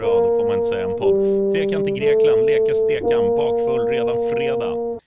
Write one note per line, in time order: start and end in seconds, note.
0.01 1.00 A#3
1.00 1.99 G3
1.99 2.99 A3
3.03 4.99 A#3